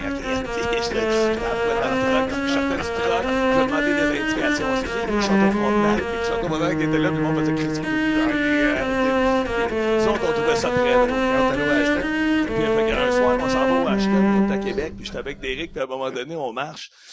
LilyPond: \new Staff \with { instrumentName = "cello" } { \time 4/4 \tempo 4 = 130 cis'8 c'8 ais4 a4 ais4 | c'4 cis'4 ais4 c'4 | d'4 dis'8 d'8 c'8 ais8 gis8 g8 | gis4 ais4 dis2~ |
dis4 dis'4 d'4 c'4~ | c'8 ais8 a4 ais4 b4 | c'4 d'4 dis'4 a4 | b4 c'4 g2 | }